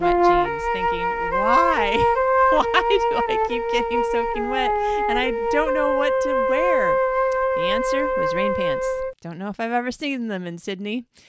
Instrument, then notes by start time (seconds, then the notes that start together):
flute
0.00 F4
0.44 A#4
1.31 C5
1.75 A#4
2.15 C5
2.61 A#4
3.26 A4
3.49 A#4
4.34 G#4
5.22 A#4
5.65 C5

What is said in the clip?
wet jeans, thinking, why? why do I keep getting soaking wet and I don't know what to wear? The answer was rain pants. Don't know if I've ever seen them in Sydney,